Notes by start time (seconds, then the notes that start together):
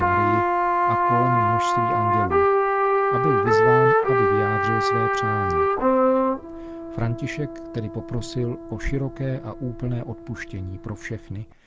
0.00 F4
2.30 G4
3.46 A4
4.04 G4
5.80 C4
6.36 E4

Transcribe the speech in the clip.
Marii a kolem množství andělů a byl vyzván, aby vyjádřil své přání. František tedy poprosil o široké a úplné odpuštění pro všechny,